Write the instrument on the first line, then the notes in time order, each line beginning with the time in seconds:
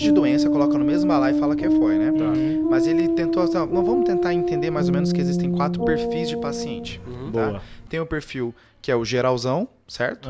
tuba
0.00 D4
1.60 D#4
2.63 E4
3.71 F4
4.76 F3
5.78 A#3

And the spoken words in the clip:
de doença, coloca no mesmo balaio e fala que é FOI, né? Tá. Uhum. Mas ele tentou, assim, não vamos tentar entender mais ou menos que existem quatro perfis de paciente. Uhum. tá? Boa. Tem o perfil que é o geralzão, certo?